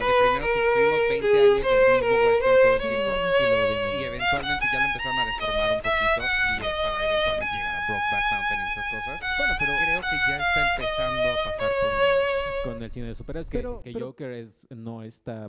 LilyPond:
\new Staff \with { instrumentName = "violin" } { \time 4/4 \tempo 4 = 150 b'4 ais'2 gis'4 | c''4 ais'4 c''4 cis''4~ | cis''2~ cis''8 f''8 fis''8 gis''8~ | gis''8 ais''4 dis''4 e''4 fis''8~ |
fis''8 dis''2 gis''4.~ | gis''2. fis''4 | gis''4 fis''4 f''4 dis''4~ | dis''4 cis''2. | }